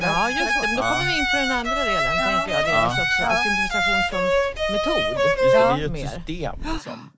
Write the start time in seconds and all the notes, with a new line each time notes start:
0.00 G#5
0.81 F#5
1.65 E5
2.48 D#5
2.65 E5
2.90 F#5
3.29 G#5
3.70 F5
4.11 C#5
4.56 D#5
5.16 C#5
5.36 C5